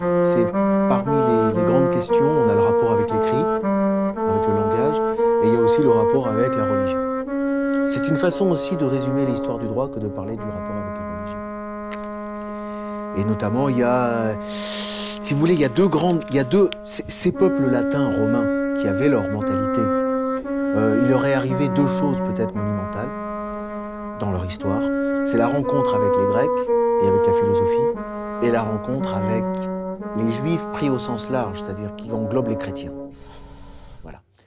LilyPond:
\new Staff \with { instrumentName = "bassoon" } { \time 4/4 \tempo 4 = 58 f8 g8 a8 f8 ais4 a8 g8 | a4 ais4 c'4 cis'4 | cis2 gis2~ | gis1~ |
gis8. cis'2 c'4 cis'16~ | cis'8. fis4 gis2 cis'16~ | cis'8. b4 ais4~ ais16 gis4 | fis4 gis2 cis4 | }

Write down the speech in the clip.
C'est parmi les, grandes questions, on a le rapport avec l'écrit, avec le langage, et il y a aussi le rapport avec la religion. C'est une façon aussi de résumer l'histoire du droit que de parler du rapport avec la religion. Et notamment, il y a, si vous voulez, il y a deux grandes, il y a deux, ces peuples latins romains qui avaient leur mentalité. Euh, il leur est arrivé deux choses peut-être monumentales dans leur histoire. C'est la rencontre avec les Grecs et avec la philosophie, et la rencontre avec les Juifs pris au sens large, c'est-à-dire qui englobent les chrétiens. Voilà.